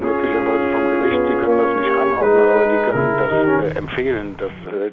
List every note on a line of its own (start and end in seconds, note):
0.00 1.10 C#4
0.00 2.20 C#4
0.00 1.82 F4
0.00 1.49 G#4
1.11 1.41 B3
1.41 2.14 A#3
1.49 2.21 C#5
1.82 2.16 G4
2.16 2.92 G#3
2.16 2.94 D#4
2.16 3.26 G#4
2.16 2.91 B4
2.91 3.30 C#3
2.91 3.29 E4
2.91 3.65 A#4
3.28 3.66 D#3
3.28 3.46 D#4
3.28 3.65 G4
3.46 3.64 C#4